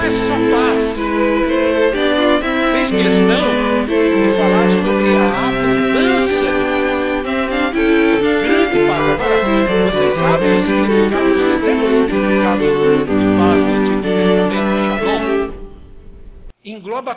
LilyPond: <<
  \new Staff \with { instrumentName = "violin" } { \time 4/4 \tempo 4 = 124 a'2 b'4 c''4 | d''4 e''4 d''2 | c''2 b'4 e''4~ | e''8 f''8 g''2 e''8 f''8 |
g''4 f''2 e''4 | d''4 c''4 b'8 a'8 g'4 | a'4 b'4 a'4 g'4~ | g'4 d''4 e''2 | }
  \new Staff \with { instrumentName = "violin" } { \time 4/4 e'2 b'4. a'8 | g'8 f'8 e'4 a'4 b'4 | a'2 g'2~ | g'1 |
a'4. g'8 a'8 b'8 c''4~ | c''8 b'4 a'8 g'8 fis'8 e'4~ | e'8 fis'8 g'4 fis'4 d'4~ | d'4 a'4 b'4 a'8 g'8 | }
  \new Staff \with { instrumentName = "viola" } { \time 4/4 c'2 e'2 | d'4 c'2 b4 | e'4 d'2 c'4~ | c'4 d'2 c'8 d'8 |
e'4 d'8 e'8 f'8 g'8 a'8 e'8 | a'8 fis'8 g'8 d'4 dis'8 e'8 d'8 | c'4 d'4. c'8 b4~ | b4 d'2 cis'4 | }
  \new Staff \with { instrumentName = "cello" } { \time 4/4 a,4 a4 gis4 a4 | b4 c'4 fis4 gis4 | a8 g8 fis4 g4 c4 | c'4 b2 c'4 |
cis'4 d'4 d4 a8 g8 | fis8 d8 e8 fis8 g4 c'8 b8 | a4 g4 d4 g,4 | g4 fis4 g4 a4 | }
>>